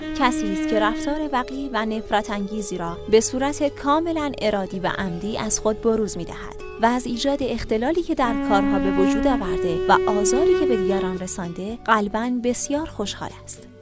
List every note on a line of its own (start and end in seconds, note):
0.00 1.18 D#4
1.18 8.24 G#4
8.24 9.42 C#4
9.43 11.17 F#4